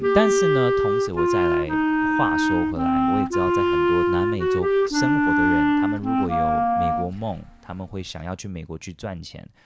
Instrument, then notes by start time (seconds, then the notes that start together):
clarinet
0.00 G4
1.14 F4
1.66 D#4
2.73 C4
3.30 F4
4.37 F#4
4.60 G4
4.90 D4
6.01 C4
6.27 A#3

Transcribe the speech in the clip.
嗯。但是呢，同时我再来话说回来，我也知道在很多南美洲生活的人，他们如果有美国梦，他们会想要去美国去赚钱。